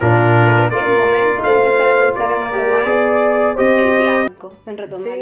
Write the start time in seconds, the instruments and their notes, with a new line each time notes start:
0.00 tuba A#2, trombone D4, horn F4, trumpet A#4
0.70 tuba A#3, trombone F4, horn A#4, trumpet D5
1.43 tuba A3, horn C5, trumpet F5
2.15 tuba A#3, horn A#4, trumpet D5
2.52 trombone G4
2.85 tuba B3, trombone G#4, horn D5
3.54 tuba C4, trombone G4, horn C5, trumpet D#5